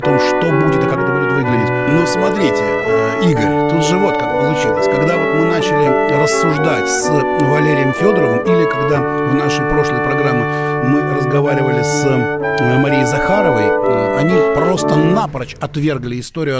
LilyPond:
<<
  \new Staff \with { instrumentName = "trumpet" } { \time 4/4 \tempo 4 = 126 b'2 ais'4 b'4~ | b'4 e''2 fis''4~ | fis''2 e''4.~ e''16 d''16~ | d''16 e''4. fis''4 d''4~ d''16~ |
d''4.~ d''16 cis''4 d''4~ d''16~ | d''1 | fis''2 g''4 fis''4~ | fis''4 e''2 d''4 | }
  \new Staff \with { instrumentName = "horn" } { \time 4/4 fis'4 g'4 fis'2~ | fis'4 b'4 a'2~ | a'4 b'4.~ b'16 a'4~ a'16~ | a'4~ a'16 g'8 fis'2~ fis'16~ |
fis'8. e'4 a'2~ a'16~ | a'2. fis'4 | a'1 | b'2 a'8 g'8 fis'4 | }
  \new Staff \with { instrumentName = "trombone" } { \time 4/4 d'4 cis'2 d'4~ | d'2 cis'4 d'4~ | d'2~ d'8. cis'4 d'16~ | d'4~ d'16 cis'4. d'4~ d'16~ |
d'8. b4 e'4 fis'4~ fis'16~ | fis'1 | d'2 e'4 d'4~ | d'2 cis'4 a4 | }
  \new Staff \with { instrumentName = "tuba" } { \time 4/4 b4 e4 fis4 b,4 | b8 a8 gis4 a4 d4 | d'8 cis'8 b8. a16 g4.~ g16 fis16~ | fis16 g8 a4 ais4 b4~ b16~ |
b8. gis4 a4 d4~ d16~ | d1~ | d4 d'4 cis'4 d'8 cis'8 | b8 a8 g4 a4 d4 | }
>>